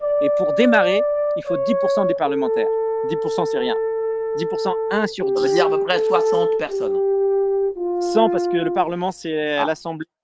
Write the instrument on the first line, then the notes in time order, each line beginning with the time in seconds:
horn
0.00 D5
1.45 C#5
2.23 A4
5.18 G4
5.90 A4
6.68 G4
7.75 F4